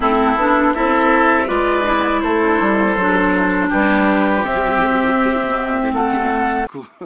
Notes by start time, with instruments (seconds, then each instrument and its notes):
0.00 bassoon A3, clarinet C4, oboe E4, flute A4
0.36 bassoon B3, clarinet D4
0.74 bassoon C4, clarinet E4, oboe A4, flute E5
1.46 bassoon G#3, clarinet F4, oboe B4, flute D5
1.85 clarinet E4
2.20 bassoon A3, oboe A4, flute C5
2.60 bassoon G3
2.96 bassoon F#3, clarinet D4
3.69 bassoon G3, oboe G4, flute B4
4.42 clarinet C4, bassoon C4, flute E5
5.93 bassoon A3, oboe A4, flute F#5